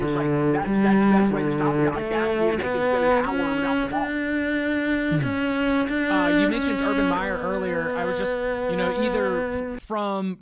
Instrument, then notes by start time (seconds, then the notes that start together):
cello
0.00 D3
0.66 G3
1.30 D3
1.93 A3
2.62 B3
3.24 C#4
3.90 D4
5.22 C#4
5.88 D4
6.51 C#4
7.17 B3